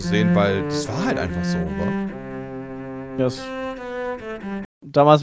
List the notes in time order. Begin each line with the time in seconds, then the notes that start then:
0.02 F3
0.44 D3
0.85 C3
1.29 F3
1.66 G3
2.11 C3
3.36 C4
3.77 B3
4.20 A3
4.42 G3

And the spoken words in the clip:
sehen, weil das war halt einfach so, wa? Ja, es, damals